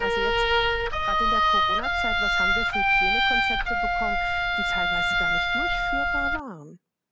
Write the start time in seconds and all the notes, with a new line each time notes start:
0.00 A#4
0.92 D#5
1.82 F5
2.72 G5
3.65 F5